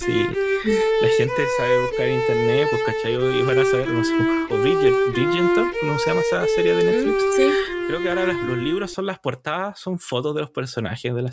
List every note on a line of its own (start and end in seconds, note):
0.01 0.32 F4
0.33 0.65 G4
0.65 1.27 A4
1.27 1.91 B4
1.91 3.18 A4
3.19 3.83 G4
3.85 4.49 E4
4.49 5.13 G4
5.13 5.72 F4
5.72 6.36 A#4
6.40 7.03 A4
7.03 7.67 G4
7.67 8.94 F4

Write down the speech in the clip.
Si la gente sabe buscar en internet, pues cachai, y van a saber, no sé, o Bridget, Bridgerton, ¿cómo se llama esa serie de mm, Netflix? sí. Creo que ahora los libros son las portadas, son fotos de los personajes de la